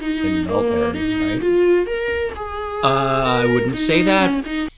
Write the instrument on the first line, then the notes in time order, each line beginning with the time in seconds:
viola
0.00 D#4
0.48 A#3
0.93 D#4
1.40 F4
1.86 A#4
2.35 G#4
3.25 A#4
3.73 D#4
4.17 C#4
4.45 D#4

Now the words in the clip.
in the military, right? Uh, I wouldn't say that.